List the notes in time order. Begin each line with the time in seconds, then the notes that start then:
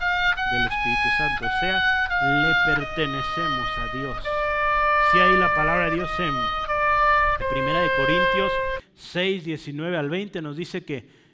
0.00 F5
0.36 F#5
0.70 G#5
1.41 F#5
2.09 F5
2.79 D#5
4.24 D5
5.97 D#5
6.67 D5
7.40 C5